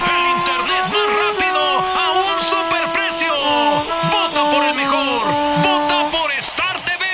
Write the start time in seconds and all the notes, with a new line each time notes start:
0.00 F4
0.68 F#4
0.91 G#4
1.35 F#4
2.26 E4
3.40 D4
3.87 E4
4.32 D4
4.75 C#4
5.21 D4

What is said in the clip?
el internet más rápido a un superprecio. Vota por el mejor. Vota por Star TV.